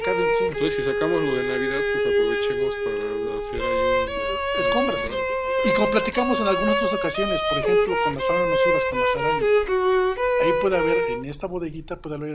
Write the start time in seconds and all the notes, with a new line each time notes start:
0.00 A#4
0.53 G#4
3.58 C5
4.07 C#5
5.10 C5
6.12 C#5
7.14 D#5
7.64 G#4
7.88 A#4
8.18 C5
8.92 B4
9.16 A#4
9.41 G#4
9.67 F#4
10.16 B4
10.71 A#4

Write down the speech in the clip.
caben, sí. Entonces si sacamos lo de Navidad, pues aprovechemos para hacer ahí un... Eh, escombra. Y como platicamos en algunas otras ocasiones, por ejemplo, con las faunas nocivas, con las arañas ahí puede haber, en esta bodeguita puede haber